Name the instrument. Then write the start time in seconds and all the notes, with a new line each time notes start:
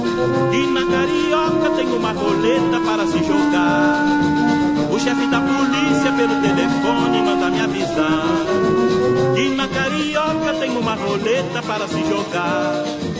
clarinet
0.00 F4
2.20 E4
3.25 D4
4.89 C#4
7.89 D#4
8.18 E4
8.43 F#4